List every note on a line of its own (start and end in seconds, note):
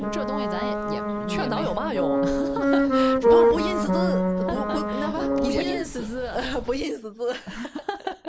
0.00 1.92 G#3
1.92 2.57 C#3
2.57 2.88 C#4
2.88 3.20 C4
3.21 3.54 A#3
3.54 3.86 G#3
3.86 4.50 F#3
4.53 5.14 G#3
5.14 5.78 C#3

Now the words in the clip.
这东西咱也也劝导有嘛用？主要不不认识字，不不那不，不认识字，不认识字。